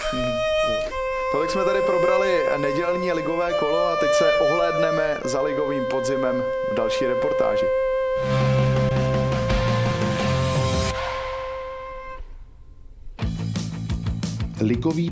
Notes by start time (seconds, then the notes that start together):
0.00 D#5
0.90 C5
3.49 D5
5.22 C5